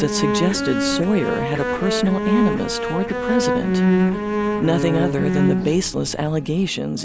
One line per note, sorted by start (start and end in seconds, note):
0.00 0.51 G#3
0.53 1.03 C#4
1.03 1.55 A#3
1.58 1.80 B3
1.80 2.05 A3
2.07 2.57 G#3
2.57 3.09 A#3
3.10 3.61 B3
3.61 4.12 F#3
4.12 4.62 G#3
4.62 5.14 C#3
5.17 5.68 F#3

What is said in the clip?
that suggested Sawyer had a personal animus toward the president. Nothing other than the baseless allegations